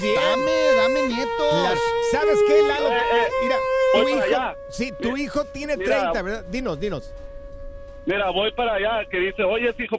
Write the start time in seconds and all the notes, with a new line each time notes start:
0.00 C5
1.10 A#4
2.20 G#4
2.75 A#4
3.29 C5
4.38 C#5